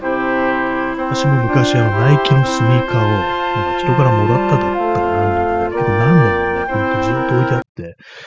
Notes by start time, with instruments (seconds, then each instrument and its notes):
0.00 bassoon C3, clarinet E4, oboe G4, flute C5
0.96 bassoon C4, oboe C5, flute G5
1.45 bassoon D4, clarinet F4
1.91 bassoon E4, clarinet G4
2.41 bassoon C4, clarinet E4
2.86 clarinet F4, bassoon F4, flute A5
3.82 bassoon F3
4.31 bassoon G3
4.73 bassoon A3, flute F5
5.70 bassoon A#3, oboe D5, flute G5
6.67 bassoon C4, clarinet E4, oboe C5
7.14 oboe A#4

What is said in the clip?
私も昔あのナイキのスニーカーをなんか人からもらっただったかなんだかで結構何年もね、ほんとずっと置いてあって、